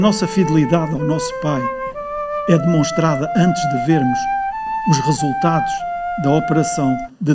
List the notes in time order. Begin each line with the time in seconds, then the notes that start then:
0.00 A4
0.97 B4
1.28 C5
1.93 D5
2.57 E5
3.23 F5
3.89 G5
4.51 A5
5.17 G5
5.79 F5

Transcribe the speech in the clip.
nossa fidelidade ao nosso Pai é demonstrada antes de vermos os resultados da operação de